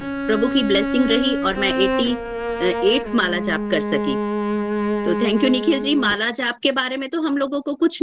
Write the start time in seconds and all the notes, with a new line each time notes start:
0.00 C#4
1.54 C4
2.06 A#3
3.05 G#3